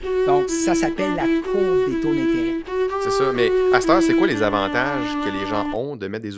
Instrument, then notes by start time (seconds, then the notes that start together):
viola
0.03 F#4
0.48 E4
0.97 D4
1.19 E4
1.44 F#4
1.90 E4
2.67 F#4
2.89 G4
3.35 F#4
3.83 E4
4.32 D4